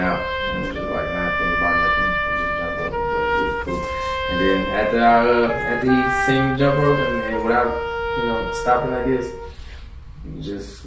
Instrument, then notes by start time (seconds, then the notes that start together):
oboe
0.00 C5
0.74 D5
2.91 A#4
3.66 C5
5.12 A#4
5.47 G#4
5.86 G4
6.58 C5
7.32 A#4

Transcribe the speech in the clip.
out and was just like not thinking about nothing. Just jump rope, but it was cool. And then after I uh, after he seen me jump rope and, and without you know stopping, I guess just